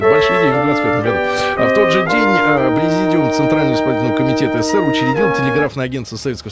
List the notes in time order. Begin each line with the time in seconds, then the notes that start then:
0.00 A3 A4 C#5 E5
0.51 D4 D5 F5
1.03 B3 G4 G5
1.55 C4 C5 D#5
2.06 D4 F4 A#4 F5
2.56 D#4 G5
4.67 A#5
5.14 A#3 C#4 G#5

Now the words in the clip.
Это большие деньги в 25 году. А в тот же день э, президиум Центрального исполнительного комитета СССР учредил телеграфное агентство Советского